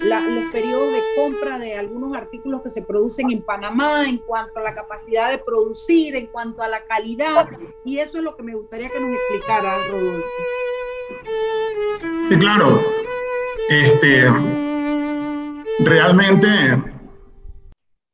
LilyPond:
\new Staff \with { instrumentName = "violin" } { \time 4/4 \tempo 4 = 115 e'4 a'4. gis'8 a'4~ | a'1~ | a'1~ | a'1~ |
a'4 b'4 cis''4 b'4~ | b'4. a'4 gis'8 e'4 | a'4 b'4 a'4 d'4~ | d'2 a'4 g'4 | }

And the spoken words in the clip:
los periodos de compra de algunos artículos que se producen en Panamá, en cuanto a la capacidad de producir, en cuanto a la calidad. Y eso es lo que me gustaría que nos explicara, Rodolfo. Sí, claro. Este, realmente